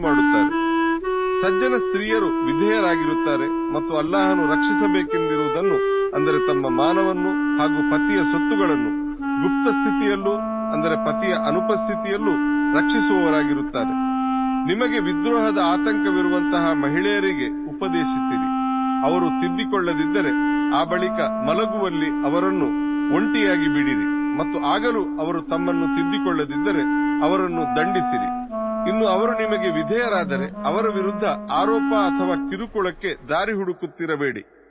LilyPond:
\new Staff \with { instrumentName = "clarinet" } { \time 4/4 \tempo 4 = 59 d'8 e'8 fis'4 e'2 | d'4 a'8 g'8 fis'8 e'8 d'4~ | d'4 cis'4 a2 | d'4. c'4 d'4.~ |
d'4. c'2 d'8~ | d'8 a4 d'2~ d'8~ | d'4 cis'4 d'4 b4 | a4. gis16 fis16 gis4 cis'4 | }